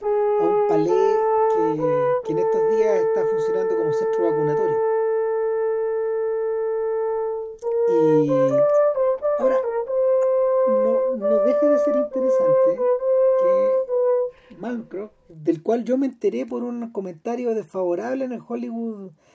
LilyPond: \new Staff \with { instrumentName = "horn" } { \time 4/4 \tempo 4 = 134 gis'2 a'2 | b'4 a'2.~ | a'1~ | a'1~ |
a'4 ais'4. c''8 d''4 | c''8 d''8 c''8 ais'8 c''2~ | c''4 d''2 c''4~ | c''8 b'8 c''2 b'4 | }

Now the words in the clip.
a un palé que, que en estos días está funcionando como centro vacunatorio. Y ahora, no, no deja de ser interesante que Malmcroft, del cual yo me enteré por un comentario desfavorable en el Hollywood